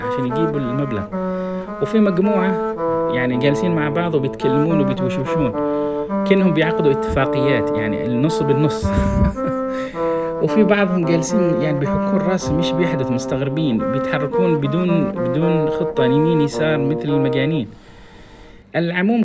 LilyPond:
\new Staff \with { instrumentName = "bassoon" } { \time 4/4 \tempo 4 = 109 b8 a8 gis4 fis4 gis4 | a4 e4 a,2 | a8 g8 fis8 e8 d4 g4 | a4 d2 a4 |
g4 c'4 e4 d8 gis8 | c8 f4 g4 c4.~ | c4 c'4 ais8 gis8 g8 f8 | dis4 ais4 ais,4 dis4 | }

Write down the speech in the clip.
عشان يجيبوا المبلغ. وفي مجموعة يعني جالسين مع بعض وبيتكلمون وبيتوشوشون. كأنهم بيعقدوا اتفاقيات يعني النص بالنص. وفي بعضهم جالسين يعني بيحكون راسهم مش بيحدث مستغربين بيتحركون بدون بدون خطة يمين يسار مثل المجانين. العموم